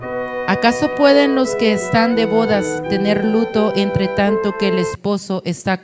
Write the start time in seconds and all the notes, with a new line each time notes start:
0.00 B3 F#4 B4 D#5
1.08 A3
1.43 G#3 B3 E5
1.79 F#3
2.10 E3 A4 F#5
2.50 D#3
2.83 E3 G4 G5
3.19 F#3 A4
3.51 G3 E4 B4
4.24 A3 A4 C5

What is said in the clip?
¿acaso pueden los que están de bodas tener luto entre tanto que el esposo está